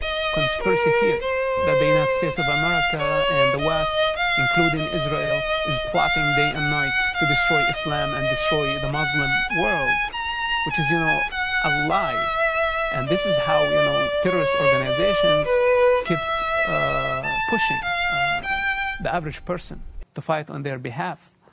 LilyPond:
\new Staff \with { instrumentName = "violin" } { \time 4/4 \tempo 4 = 101 dis''4 ais'4 c''2 | f''4 cis''4 dis''4 f''4 | dis''2 f''4 fis''4 | f''4 dis''2 fis''4 |
gis''4 ais''4 gis''4 fis''4 | e''2 d''2 | cis''4 d''4 b'4 e''4~ | e''4 a''4 f''4 g''4 | }